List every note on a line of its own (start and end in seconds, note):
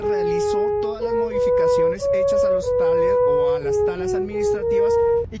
0.00 0.98 G#4
0.99 1.30 A#4
1.30 1.96 B4
1.98 2.62 C#5
2.62 3.61 B4
3.61 3.94 G#4
3.95 4.28 F#4
4.30 4.58 G#4
4.58 5.24 A#4